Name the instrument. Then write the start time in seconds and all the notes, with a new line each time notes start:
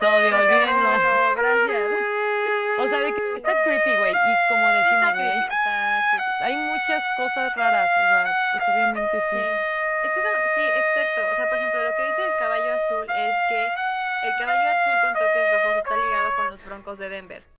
trumpet
0.00 D#5
0.31 D5
0.67 C5
1.37 A#4
1.68 G#4
3.44 D#5
4.13 F5
5.14 F#5
5.49 G#5
6.18 F#5
7.57 F5
8.25 F#5
8.60 F5
8.95 D#5
13.07 F5
13.76 F#5
14.46 F5
15.14 D#5
15.85 C#5